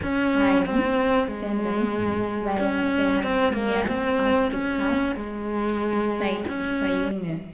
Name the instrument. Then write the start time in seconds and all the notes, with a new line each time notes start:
cello
0.02 C#4
0.65 C4
1.27 G#3
2.59 C#4
3.23 C4
3.52 A#3
3.87 C4
4.51 C#4
5.15 G#3
6.48 C#4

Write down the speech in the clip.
Heim senden, mhm. weil er hat mir aufgepasst, seit ich war junge.